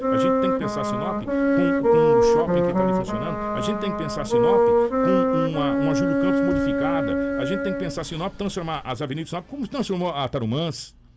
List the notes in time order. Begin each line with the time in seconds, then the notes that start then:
0.00 C4
0.60 G#3
1.25 C#4
1.82 A#3
2.46 F3
2.73 F#3
3.07 G#3
4.29 A#3
4.89 C4
5.51 C#4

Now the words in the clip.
A gente tem que pensar Sinop com, com o shopping que está ali funcionando. A gente tem que pensar Sinop com uma, uma Júlio Campos modificada. A gente tem que pensar Sinop transformar as avenidas Sinop como transformou a Tarumãs